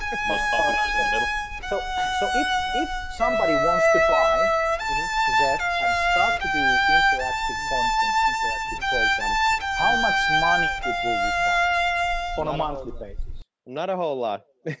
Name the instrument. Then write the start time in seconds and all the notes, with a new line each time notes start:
violin
0.00 G#5
1.62 F#5
3.19 E5
4.79 A5
5.59 F5
6.40 G5
7.19 A5
8.81 G5
9.20 A5
9.60 G5
10.82 F5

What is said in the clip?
Most popular is in the middle. so so if if somebody wants to buy Mhm. Zef and start mm-hmm. to do interactive mm-hmm. content interactive mm-hmm. profiling how much money it will require on Not a a monthly whole lot. basis Not a whole lot.